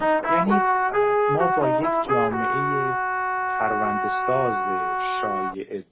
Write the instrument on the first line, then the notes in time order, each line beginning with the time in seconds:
trombone
0.00 D#4
0.24 E4
0.50 F#4
0.93 G#4
1.39 F#4
1.61 D#4
1.82 E4
2.08 G#4
2.32 F#4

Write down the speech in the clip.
یعنی ما با یک جامعه پرونده ساز شایع